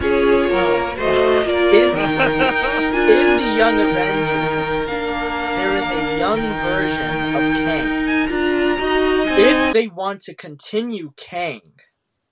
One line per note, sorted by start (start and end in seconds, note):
0.00 0.48 C#4
0.00 0.94 F4
0.00 0.50 G#4
0.00 0.98 C#5
0.48 0.97 A#3
0.48 0.96 A#4
0.96 1.43 A3
0.96 1.44 F#4
0.96 1.44 C5
0.96 1.48 D#5
1.43 1.92 A#3
1.43 1.93 F4
1.43 8.78 A#4
1.43 1.95 D5
1.93 2.42 D#3
1.93 2.92 D#4
1.93 2.92 G5
2.44 2.93 D#4
2.92 3.41 D4
2.92 3.41 F4
2.92 3.40 G#5
3.40 3.90 D#4
3.40 4.88 D#4
3.40 4.86 G5
3.90 4.88 D#3
4.86 6.33 A#3
4.86 6.34 D4
4.86 6.33 F5
6.33 7.80 D#3
6.33 8.29 D#4
6.33 8.06 G5
7.80 8.29 D#4
8.06 8.26 G#5
8.26 8.78 D4
8.26 8.77 F4
8.26 9.24 A#5
8.78 9.28 D#4
8.78 9.25 F#4
8.78 9.73 D#5
9.25 9.73 C4
9.25 9.73 D#4
9.25 9.73 G#5